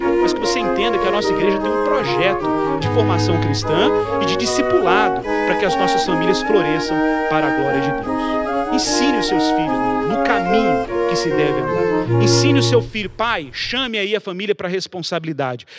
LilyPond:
<<
  \new Staff \with { instrumentName = "flute" } { \time 4/4 \tempo 4 = 149 ais'4. c''8 cis''4 dis''8 cis''8 | c''4 ais'8 cis''8 ais'4 gis'4~ | gis'4 b'4 cis''4 dis''4 | fis''4 gis''4 g''4 gis''4~ |
gis''4 g''2. | dis''4 f''8 fis''8 gis''4 fis''4 | gis''4 f''2 cis''4 | c''2 ais'2 | }
  \new Staff \with { instrumentName = "viola" } { \time 4/4 f'4 ais'8 gis'8 ais'2 | gis'2 g'4 dis'4~ | dis'4 gis'4. fis'4.~ | fis'4 b'4 ais'4 gis'4 |
ais'1 | gis'2 ais'2 | gis'4. ais'8 c''4 ais'4~ | ais'4 a'4 f'2 | }
  \new Staff \with { instrumentName = "saxophone" } { \time 4/4 cis'8 dis'8 f'2 dis'4~ | dis'4 f'4 dis'8 cis'8 b4~ | b4 dis'4 cis'4 b4 | cis'4 dis'4 cis'4 dis'4 |
f'4 dis'2 cis'4 | dis'4 cis'8 dis'8 f'4 dis'4~ | dis'4 cis'4 c'4 f'4 | fis'4 f'8 dis'8 cis'2 | }
  \new Staff \with { instrumentName = "tuba" } { \time 4/4 ais8 c'8 cis'8 c'8 ais8 gis8 g4 | gis4 cis4 dis4 gis,4~ | gis,4 gis4 ais4 b4 | ais4 gis4 ais4 c'4 |
d'4 dis'2 ais4 | c'4 cis'4 d'4 dis'4 | c'4 cis'4 a4 ais4 | dis4 f4 ais,2 | }
>>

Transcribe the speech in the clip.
mas que você entenda que a nossa igreja tem um projeto de formação cristã e de discipulado para que as nossas famílias floresçam para a glória de Deus. Ensine os seus filhos, meu irmão, no caminho que se deve andar. Ensine o seu filho, pai, chame aí a família para a responsabilidade.